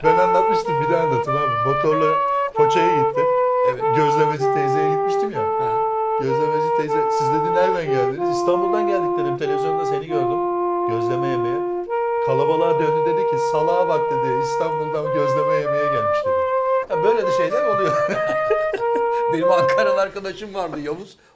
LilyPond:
\new Staff \with { instrumentName = "saxophone" } { \time 4/4 \tempo 4 = 96 a'4 ais'4 d''4 cis''4 | a'4 b'4 a'4 g'4~ | g'8 a'4. ais'4 a'4~ | a'8 g'8 f'2 g'4 |
f'2. ais'4~ | ais'1 | c''4 d''4 c''4 ais'8 c''8 | d''4 dis''4 ais'4 c''4 | }